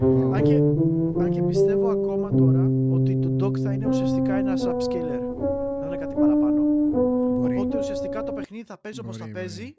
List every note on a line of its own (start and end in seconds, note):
0.00 0.36 C3
0.37 0.76 D3
0.76 1.14 E3
1.15 1.53 F3
1.53 2.30 G3
2.31 3.84 C3
3.84 4.59 C4
4.59 5.36 B3
5.40 6.15 C#4
6.15 6.92 D4
6.93 7.69 B3
7.69 8.44 C#4